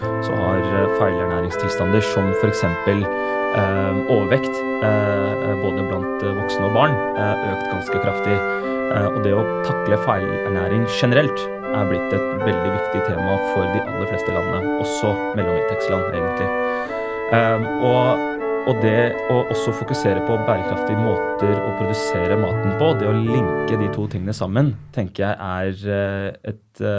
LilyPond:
<<
  \new Staff \with { instrumentName = "trumpet" } { \time 4/4 \tempo 4 = 80 a'2 b'4 c''4 | d''4 e''2. | d''4. g''4 f''4 e''8 | d''2.~ d''8 e''8~ |
e''8 fis''4 g''4 e''4 fis''8~ | fis''8 e''4 d''4 e''4 fis''8~ | fis''8 e''2 fis''4.~ | fis''8 e''2~ e''8 d''4 | }
  \new Staff \with { instrumentName = "horn" } { \time 4/4 e'2 b'4. a'8 | g'1~ | g'2~ g'8 b'4 c''8~ | c''4. b'2 c''8~ |
c''4. b'4 a'4. | b'8 cis''4 b'4 a'4.~ | a'2.~ a'8 b'8~ | b'4 a'4. g'8 fis'4 | }
  \new Staff \with { instrumentName = "trombone" } { \time 4/4 c'2 e'2 | d'4 c'2.~ | c'8 d'2 g'4.~ | g'8 a'4 g'2~ g'8~ |
g'8 a'4 d'4 e'4 d'8~ | d'8 a'8 g'8 fis'4 e'4 d'8~ | d'8 cis'8 d'8 e'8 cis'8 d'4.~ | d'2 cis'4 a4 | }
  \new Staff \with { instrumentName = "tuba" } { \time 4/4 a,4 a4 gis4 a4 | b4 c'2.~ | c'8 b2 g4 c'8~ | c'8 f4 g2 c'8~ |
c'8 b8 a8 b4 cis'4 d'8~ | d'8 a4 b4 cis'4 d'8~ | d'8 a8 b8 cis'8 a8 d'8 cis'8 b8 | a8 g8 a4 a,4 d4 | }
>>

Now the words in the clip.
så har eh, feilernæringstilstander som f.eks. Eh, overvekt, eh, både blant voksne og barn, økt ganske kraftig. og det å takle feilernæring generelt er blitt et veldig viktig tema for de aller fleste landene, også mellominntektsland, egentlig. Um, og, og det å også fokusere på bærekraftige måter å produsere maten på, det å linke de to tingene sammen, tenker jeg er et,